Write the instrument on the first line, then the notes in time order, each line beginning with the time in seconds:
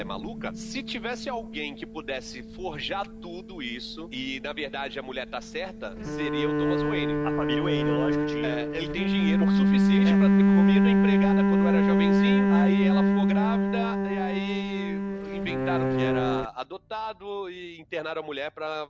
cello
0.00 A3
6.05 D3
8.96 G3
15.46 C3